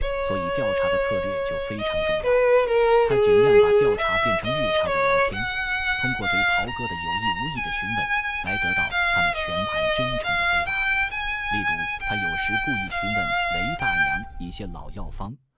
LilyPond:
\new Staff \with { instrumentName = "violin" } { \time 4/4 \tempo 4 = 135 cis''1 | dis''4 b'4 ais'4 gis'4~ | gis'4 e''4 dis''4 cis''4 | fis''2 f''4 ais''4~ |
ais''4 gis''2 g''4 | f''4 dis''2 f''4 | g''4 gis''2 g''4~ | g''4 f''2 g''4 | }